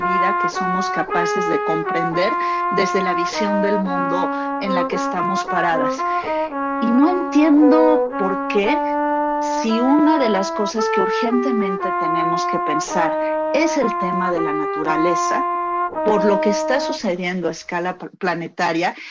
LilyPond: \new Staff \with { instrumentName = "trombone" } { \time 4/4 \tempo 4 = 113 f'4 fis'4 gis'4. fis'8 | f'2~ f'16 dis'4 cis'8.~ | cis'8. c'8 cis'8 f'8 fis'8 c'8 f'8 dis'16~ | dis'16 cis'2 b4 cis'8.~ |
cis'16 d'2 e'4.~ e'16~ | e'16 a'4 g'4 f'4.~ f'16~ | f'16 dis'4.~ dis'16 f'4 g'4 | f'2 dis'2 | }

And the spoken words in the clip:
vida que somos capaces de comprender desde la visión del mundo en la que estamos paradas. Y no entiendo por qué si una de las cosas que urgentemente tenemos que pensar es el tema de la naturaleza, por lo que está sucediendo a escala planetaria